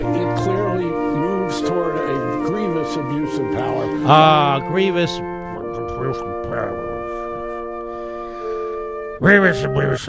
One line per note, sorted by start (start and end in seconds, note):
0.00 0.80 A#2
0.00 0.41 D4
0.00 0.79 F4
0.00 0.38 A#4
0.38 0.78 D#4
0.38 0.78 C5
0.78 1.59 A#3
0.78 3.18 F4
0.78 1.59 A#4
0.78 1.60 D5
1.59 2.39 A3
1.59 2.40 C5
1.59 2.38 D#5
2.38 3.20 A#3
2.38 4.00 A#4
2.38 3.18 D5
3.20 3.99 D#3
3.20 4.00 G4
3.20 5.60 C5
3.99 5.59 F3
3.99 9.20 F4
3.99 5.59 A4
5.59 8.39 A#3
5.59 9.97 A#4
5.59 9.20 D5
8.39 9.19 A3
9.21 9.97 G3
9.21 9.97 G4
9.21 9.97 D#5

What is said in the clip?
it clearly moves toward a grievous abuse of power. Ah, grievous abuse of power. Grievous abuse